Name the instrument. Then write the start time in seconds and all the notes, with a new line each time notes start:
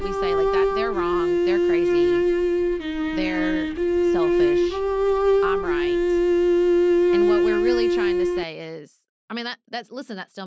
viola
0.00 G4
0.94 F4
2.80 D#4
3.76 F4
4.70 G4
5.64 F4